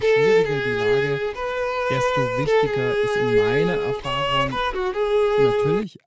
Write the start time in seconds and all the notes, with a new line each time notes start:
0.01 A4
0.44 G#4
1.34 B4
2.45 A4
2.66 G#4
4.04 C#5
4.51 B4
4.73 F#4
4.93 G#4